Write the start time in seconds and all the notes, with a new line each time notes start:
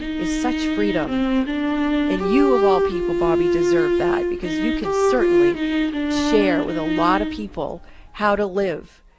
0.00 D#4
1.07 C4
1.46 D4
2.19 G4
2.91 F4
4.44 D#4
4.84 G4
5.18 F4
5.54 D#4
5.92 D4
6.67 D#4